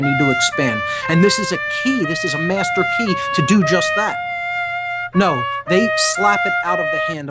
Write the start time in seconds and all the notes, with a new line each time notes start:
0.01 F5
0.51 D5
1.02 C5
1.53 D5
2.03 D#5
2.56 F5
3.06 C#5
3.61 D#5
4.09 F5
5.13 C#5
5.66 D#5
6.14 F5
6.66 D#5